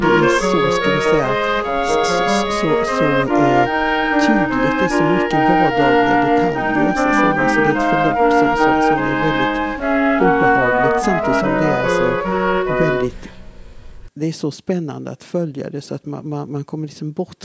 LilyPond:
<<
  \new Staff \with { instrumentName = "flute" } { \time 4/4 \tempo 4 = 147 cis''2 dis''2 | f''2 dis''2 | f''4 g''2 gis''4~ | gis''4 g''4 f''2 |
g''2. f''4~ | f''4 g''4 gis''2 | e''4 fis''4 dis''4 e''4 | dis''4 cis''2 dis''4 | }
  \new Staff \with { instrumentName = "oboe" } { \time 4/4 ais'8 c''8 cis''2 c''4 | cis''2. c''4 | ais'2. c''4 | ais'1~ |
ais'4 d''4 g'4 c''4 | ais'2 c''2 | gis'4 fis'2 gis'8 ais'8 | b'2 ais'4 b'4 | }
  \new Staff \with { instrumentName = "clarinet" } { \time 4/4 f'4 gis'4 ais'4 gis'4~ | gis'1 | f'4 dis'2. | f'4 dis'4 d'2 |
dis'4 d'4 dis'2 | d'4 dis'2. | cis'2 b4. cis'8 | dis'8 b8 gis'4 fis'2 | }
  \new Staff \with { instrumentName = "bassoon" } { \time 4/4 ais4 fis8 f8 fis8 dis8 gis4 | cis8 dis8 f8 g8 gis8 ais8 c'4 | d'4 dis'4 d'4 c'4 | d'4 dis'4 ais2 |
dis'8 d'8 c'8 b8 c'8 ais8 gis4 | ais4 dis4 gis2 | cis'4 ais4 b8 ais8 gis4 | fis4 f4 fis4 b,4 | }
>>